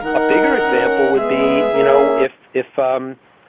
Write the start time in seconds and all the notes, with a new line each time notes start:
0.00 D#3 D#4 A#4 F#5
0.61 C#4
1.14 G#3 B3 G#4 E5
1.71 A#3 C#4